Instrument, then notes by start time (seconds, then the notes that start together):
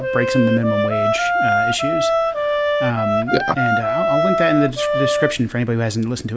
clarinet
0.00 C5
0.61 D5
0.89 E5
1.16 F5
1.78 E5
2.33 D5
2.94 E5
3.26 F5
3.38 G5
3.55 F5
3.81 E5
4.75 D5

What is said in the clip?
break some of the minimum wage uh, issues. Um, yeah. and uh, I'll, I'll, link that in the description for anybody who hasn't listened to